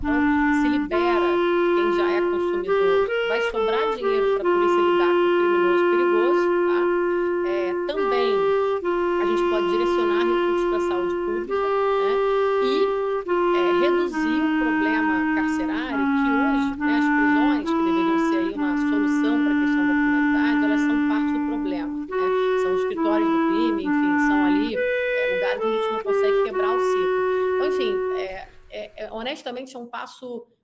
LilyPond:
\new Staff \with { instrumentName = "clarinet" } { \time 4/4 \tempo 4 = 68 d'4 f'2 g'8 ais'8 | a'8 g'8 f'2.~ | f'4 g'4 f'2~ | f'4 g'2 f'4 |
dis'2 cis'4 d'4 | e'4 d'2.~ | d'4 fis'4 e'4 d'4 | b'4 a'8 g'8 fis'2 | }